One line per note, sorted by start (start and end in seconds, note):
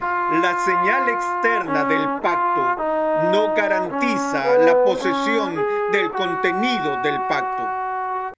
0.01 1.66 F4
1.66 2.21 C#4
2.22 2.77 F4
2.77 3.88 D#4
3.89 4.43 C#4
4.43 4.98 B3
4.99 5.55 C#4
5.55 6.10 G#4
6.12 8.34 F#4